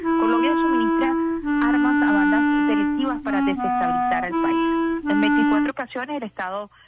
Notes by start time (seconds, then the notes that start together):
0.00 E4
1.41 D4
3.22 C#4
3.54 B3
4.29 E4
5.02 D4